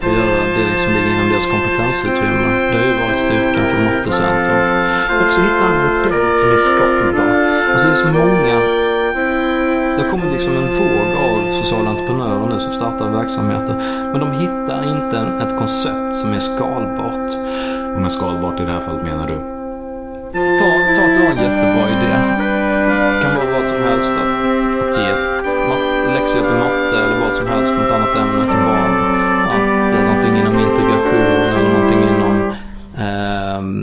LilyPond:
<<
  \new Staff \with { instrumentName = "oboe" } { \time 4/4 \tempo 4 = 59 a''2 g''2 | f''2 d''4 f''4 | g''2 a''2 | g''1~ |
g''1 | a''4 g''4. f''8 e''4~ | e''8 f''8 g''4 f''4 e''4 | d''2 c''2 | }
  \new Staff \with { instrumentName = "trumpet" } { \time 4/4 c''2.~ c''8 ais'8 | a'4 c''4 ais'4 a'4 | d''4 c''2.~ | c''1~ |
c''1~ | c''2 b'4 g'4~ | g'1 | a'4 g'4. fis'8 g'4 | }
  \new Staff \with { instrumentName = "viola" } { \time 4/4 f'2. e'4 | c'4 f'2.~ | f'4 e'4 f'2 | e'1~ |
e'1 | f'8 e'8 d'8 c'8 d'4 c'4~ | c'4 d'2 c'4~ | c'4 b4 c'8 d'8 e'4 | }
  \new Staff \with { instrumentName = "bassoon" } { \time 4/4 f2 c'4 c4 | f4 a4 ais8 c'8 d'8 c'8 | ais4 c'4 f2 | c'1~ |
c'1 | f4 g2 c4 | c'4 b2 c'4 | fis4 g4 a4 g4 | }
>>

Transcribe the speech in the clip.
får göra det som ligger inom deras kompetensutrymme. Det har ju varit styrkan för Mattecentrum. Också hitta en modell som är skalbar. Alltså det är så många det kommit liksom en våg av sociala entreprenörer nu som startar verksamheter. Men de hittar inte ett koncept som är skalbart. och med skalbart i det här fallet menar du? Ta, ta att du har en jättebra idé. Kan vara vad som helst att, att ge mat, läxhjälp i matte eller vad som helst, något annat ämne till barn. Att eh, någonting inom integration eller någonting inom eh,